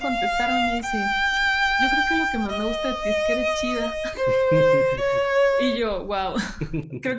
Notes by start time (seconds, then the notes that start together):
0.00 F5
0.82 G5
2.48 D#5
4.17 C5
4.97 C#5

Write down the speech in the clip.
contestarme. Me dice, yo creo que lo que más me gusta de ti es que eres chida. y yo, wow, creo